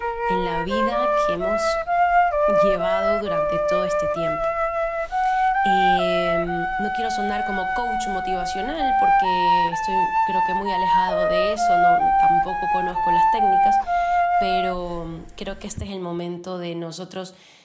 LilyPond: \new Staff \with { instrumentName = "flute" } { \time 4/4 \tempo 4 = 130 ais'4. c''8 d''4 e''4 | f''4 d''4 e''4 d''4~ | d''4 e''2 fis''4 | g''4 e''4 fis''2~ |
fis''2. g''4 | ais''4 a''2 ais''4 | dis''4 f''4 g''4 gis''4 | a''4 g''4 f''2 | }